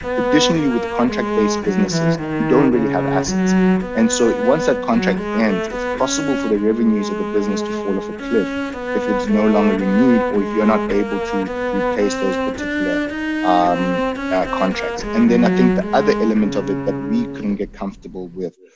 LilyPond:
\new Staff \with { instrumentName = "cello" } { \time 4/4 \tempo 4 = 110 b4 ais4 gis4 fis8 e8 | dis4 cis4 fis4 b4~ | b4 fis8 gis8 a8 b8 cis'4 | gis2. cis'4 |
b4 a4 b4 gis4 | ais4 b4 c'4 d'4 | dis'4 c'4 cis'8 c'8 ais8 gis8 | fis4 gis4 cis2 | }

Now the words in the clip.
Additionally, with contract-based businesses, you don't really have assets. And so once that contract ends, it's possible for the revenues of the business to fall off a cliff if it's no longer renewed or if you're not able to replace those particular um, uh, contracts. And then I think the other element of it that we couldn't get comfortable with